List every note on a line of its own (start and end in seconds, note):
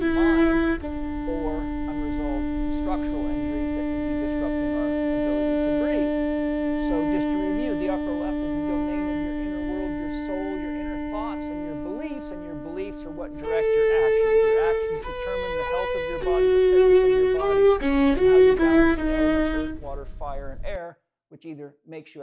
0.00 0.79 E4
0.81 13.43 D4
13.43 15.01 A4
15.03 16.21 B4
16.21 17.39 F#4
17.39 17.78 G4
17.81 18.16 C#4
18.16 18.55 F#4
18.57 18.97 E4
18.97 19.76 D#4